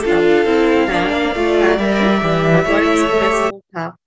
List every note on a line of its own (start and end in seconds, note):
0.00 0.45 D4
0.00 0.46 F4
0.00 0.87 A4
0.00 1.78 F5
0.45 0.88 C4
0.45 0.89 E4
0.90 1.35 A#3
0.90 1.33 D4
0.90 2.64 D5
1.35 1.78 A3
1.35 1.78 F4
1.78 2.21 G3
1.78 2.20 A#4
1.78 3.51 E5
2.20 2.65 E3
2.20 2.63 G4
2.64 3.51 A3
2.64 3.09 E4
2.64 3.51 C#5
3.09 3.30 A4
3.30 3.51 G4